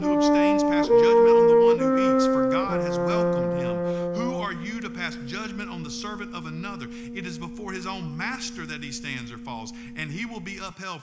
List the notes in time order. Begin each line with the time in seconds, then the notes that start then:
0.00 D4
0.87 A#3
1.76 C4
2.67 F3
4.47 A#3